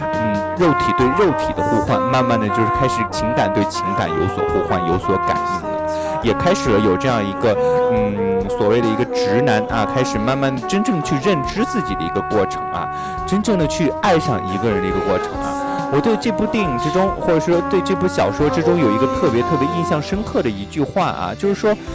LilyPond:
\new Staff \with { instrumentName = "trombone" } { \time 4/4 \tempo 4 = 96 dis'4 f'4 dis'8 d'8 c'4 | f'4 dis'4 f'8 g'8 gis'8 fis'8 | f'4 dis'4 cis'2 | b4 ais8 b8 cis'8 b4 cis'8~ |
cis'4 fis'4 f'8 fis'4.~ | fis'4. dis'4 fis'4 gis'8~ | gis'8 cis'4. dis'8 f'4 dis'8 | cis'4. c'16 ais16 c'4 f'4 | }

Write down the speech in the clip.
嗯肉体对肉体的互换，慢慢的就是开始情感对情感有所互换，有所感应了，也开始了有这样一个嗯所谓的一个直男啊，开始慢慢真正去认知自己的一个过程啊，真正的去爱上一个人的一个过程啊。我对这部电影之中，或者说对这部小说之中，有一个特别特别印象深刻的一句话啊，就是说，